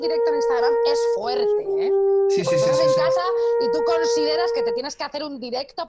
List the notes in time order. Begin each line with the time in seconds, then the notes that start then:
0.00 A#4
1.22 G#4
1.64 G4
2.43 C5
3.23 A#4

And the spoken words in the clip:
directo en Instagram es fuerte, ¿eh? Sí, sí, estás en casa y tú consideras que te tienes que hacer un directo